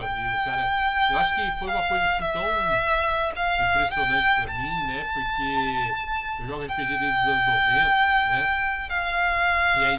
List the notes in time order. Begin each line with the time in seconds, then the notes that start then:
0.00 G5
1.67 F5
2.21 E5
3.35 F5
3.90 G5
4.47 A5
6.68 G5
8.89 F5